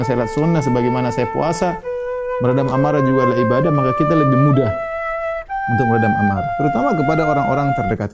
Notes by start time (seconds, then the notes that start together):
0.00 A4
1.83 B4
2.73 C5
3.63 D5
4.52 E5
5.48 G5
6.35 F5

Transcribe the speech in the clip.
saya lihat sunnah, sebagaimana saya puasa, meredam amarah juga adalah ibadah, maka kita lebih mudah untuk meredam amarah, terutama kepada orang-orang terdekat